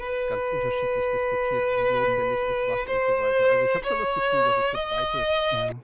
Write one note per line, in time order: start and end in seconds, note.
0.00 2.86 B4
2.87 3.82 C5
3.83 4.74 C#5
4.74 5.69 D#5